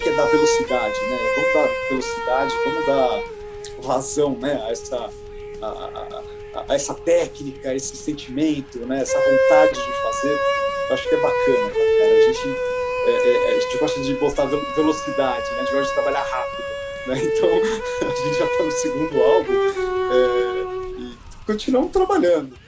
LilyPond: \new Staff \with { instrumentName = "violin" } { \time 4/4 \tempo 4 = 91 ais'4 c''2 ais'4~ | ais'4 gis'2.~ | gis'1~ | gis'4.~ gis'16 c''4 cis''4~ cis''16~ |
cis''8. b'4 a'4 b'4~ b'16~ | b'4.~ b'16 cis''2~ cis''16~ | cis''2 a'4 b'4~ | b'4 a'8 g'8 fis'2 | }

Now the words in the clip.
quer dar velocidade, né? Vamos dar velocidade, vamos dar vazão, né? A essa, a, a essa técnica, esse sentimento, né? Essa vontade de fazer. Eu acho que é bacana, cara. A gente, é, é, a gente gosta de botar velocidade, né? A gente gosta de trabalhar rápido, né? Então, a gente já está no segundo álbum é, e continuamos trabalhando,